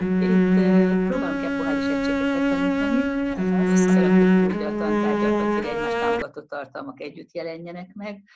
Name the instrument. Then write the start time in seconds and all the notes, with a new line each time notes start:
cello
0.00 F#3
1.12 C#4
3.37 F#3
4.52 G#3
5.63 A#3